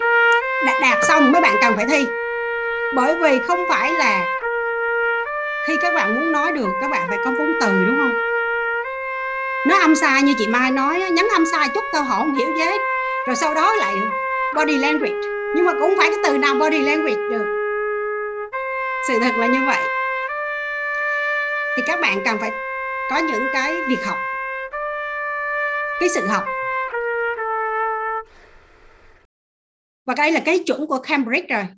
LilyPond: \new Staff \with { instrumentName = "trumpet" } { \time 4/4 \tempo 4 = 68 ais'8 c''8 d''8 c''8 ais'2 | c''4 ais'4 d''4. c''8 | ais'2 c''2 | cis''2 c''4 cis''4 |
c''8 ais'8 gis'2.~ | gis'4 c''2 d''4~ | d''4 c''2. | d''2 c''8 ais'8 a'4 | }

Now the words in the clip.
Đạt, đạt xong mấy bạn cần phải thi. Bởi vì không phải là khi các bạn muốn nói được các bạn phải có vốn từ đúng không? Nó âm sai như chị Mai nói nhắn âm sai chút thôi họ không hiểu gì hết rồi sau đó lại body language. Nhưng mà cũng phải cái từ nào body language được. Sự thật là như vậy. Thì các bạn cần phải có những cái việc học. Cái sự học. Và đây là cái chuẩn của Cambridge rồi.